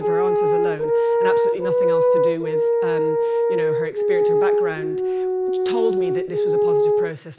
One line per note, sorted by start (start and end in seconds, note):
0.00 0.77 G#4
0.79 1.58 A#4
1.58 2.37 B4
2.40 3.93 A#4
3.93 4.72 G#4
4.75 6.29 F#4
6.29 7.08 G#4